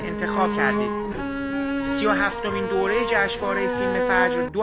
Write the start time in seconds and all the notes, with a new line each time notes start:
0.00 G#3
1.17 C#4
2.27 A#3
3.38 B3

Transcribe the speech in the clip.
انتخاب کردید. سی و هفتمین دوره جشنواره فیلم فجر دو